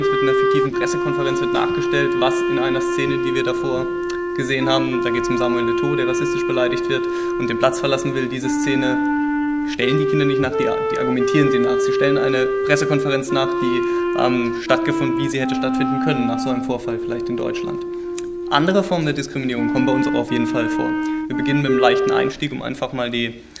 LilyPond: \new Staff \with { instrumentName = "clarinet" } { \time 4/4 \tempo 4 = 86 g'4 f'2.~ | f'2~ f'8 e'8 f'4~ | f'1 | d'2 g'4 a'4 |
g'2. f'4~ | f'4 e'4 c'2 | f'1 | d'4 dis'4. d'8 g'4 | }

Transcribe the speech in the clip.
Es wird in der fiktiven Pressekonferenz wird nachgestellt, was in einer Szene, die wir davor gesehen haben, da geht es um Samuel Leto, der rassistisch beleidigt wird und den Platz verlassen will. Diese Szene stellen die Kinder nicht nach, die, die argumentieren sie nach. Sie stellen eine Pressekonferenz nach, die ähm, stattgefunden, wie sie hätte stattfinden können nach so einem Vorfall vielleicht in Deutschland. Andere Formen der Diskriminierung kommen bei uns auch auf jeden Fall vor. Wir beginnen mit einem leichten Einstieg, um einfach mal die